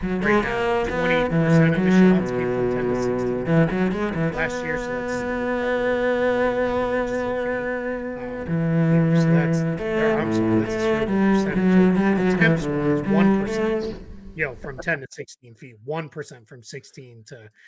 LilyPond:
\new Staff \with { instrumentName = "cello" } { \time 4/4 \tempo 4 = 138 fis8 gis8 ais4 b4 e4 | fis4 b,2. | e8 fis8 gis8 e8 b2~ | b1~ |
b2.~ b8 e8~ | e2~ e8 a4 a,8~ | a,8 a4 g4 fis4 g8 | fis8 e8 d4 g4 a4 | }